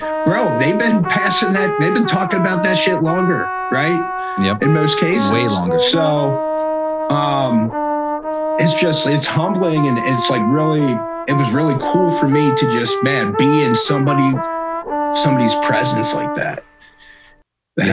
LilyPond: \new Staff \with { instrumentName = "trombone" } { \time 4/4 \tempo 4 = 117 dis'2 fis'4 gis'4 | fis'8 e'8 dis'4 fis'2~ | fis'4 gis'4 cis'4 b8 cis'8 | dis'2. d'4 |
dis'2 e'4 f'4~ | f'4 e'4 f'8 e'8 d'4 | a'4 g'4 a'4 g'8 f'8 | e'4 d'2. | }